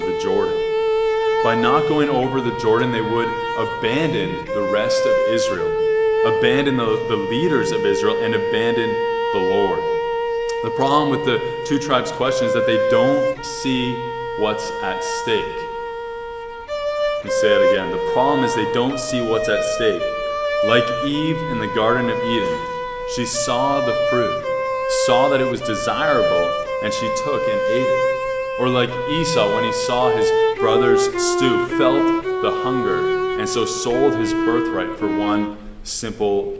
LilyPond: \new Staff \with { instrumentName = "violin" } { \time 4/4 \tempo 4 = 54 a'2 ais'2 | c''4 a'4 ais'2~ | ais'2. c''4 | ais'2. d''8 c''8 |
ais'4 dis''4 d''4 b'4~ | b'4 d''4 c''4 d''4 | c''2 b'4 a'8 g'8 | f'8 e'8 fis'4. e'4 dis'8 | }